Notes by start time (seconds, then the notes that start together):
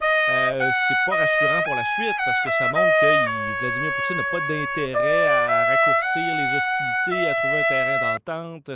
0.00 D#5
0.59 F#5
1.11 D#5
1.65 G#5
2.18 F#5
2.46 E5
2.74 D#5
3.26 C#5
4.93 D5
5.48 E5
6.01 F#5
7.10 E5